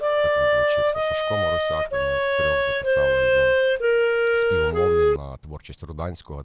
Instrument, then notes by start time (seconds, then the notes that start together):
clarinet
0.00 D5
0.93 D#5
1.90 C#5
2.84 C5
3.79 A#4
4.73 G#4